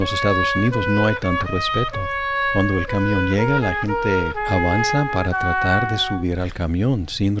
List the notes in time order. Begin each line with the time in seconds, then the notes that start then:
0.00 C#5
0.71 B4
1.22 C#5
1.44 D#5
1.92 C#5
2.87 B4
3.37 A#4
3.61 G#4
3.88 A#4
4.34 G#4
5.30 F#4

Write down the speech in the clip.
los Estados Unidos no hay tanto respeto. Cuando el camión llega, la gente avanza para tratar de subir al camión sin